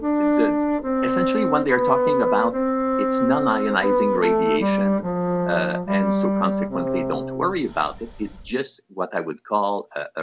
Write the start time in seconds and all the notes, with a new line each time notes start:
0.00 D4
0.82 C4
1.67 B3
2.52 C4
3.79 B3
4.19 A3
4.59 G3
5.02 F3
5.86 G3
6.69 C3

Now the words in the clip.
right. the, essentially, when they're talking about it's non-ionizing radiation, uh, and so consequently don't worry about it, it's just what I would call a,